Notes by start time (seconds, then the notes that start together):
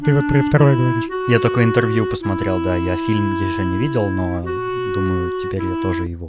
0.00 D4
0.55 E4
1.08 F#4
2.20 E4
4.43 F#4
5.55 E4